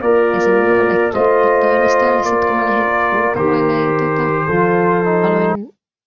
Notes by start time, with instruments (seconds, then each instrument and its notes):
0.00 tuba A#3, horn F4, trombone A#4, trumpet D5
1.12 tuba A3, trombone F4, horn C5, trumpet D#5
2.23 tuba A#3, horn A#4, trumpet D5
3.35 tuba D#3, trombone G4, trumpet C5
4.45 tuba F3, trombone F4, horn A4
5.04 trombone D#4